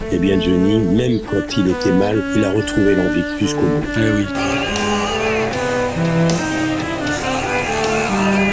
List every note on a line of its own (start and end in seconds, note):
0.00 1.24 A3
1.27 1.48 D4
1.50 1.69 C#4
1.69 2.12 B3
2.13 2.56 C#4
2.56 3.40 D4
3.40 3.83 D3
3.85 4.23 D4
4.23 4.66 C#4
4.68 5.08 G#3
5.08 5.51 A3
5.52 5.94 B3
5.95 6.37 E3
6.37 6.80 D#4
6.81 6.99 E4
6.99 7.21 D4
7.21 7.42 C4
7.44 7.65 B3
7.66 8.08 A3
8.08 8.50 G3